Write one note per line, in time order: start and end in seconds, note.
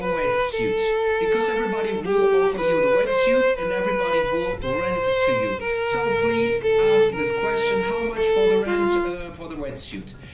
0.00 0.51 B4
0.51 2.04 A4
2.04 2.55 G4
2.57 3.06 B4
3.06 3.55 C5
3.55 4.57 B4
4.62 5.59 C5
5.59 6.61 A#4
6.62 7.12 A4
7.12 8.14 A#4
8.16 8.66 A4
8.66 9.16 F4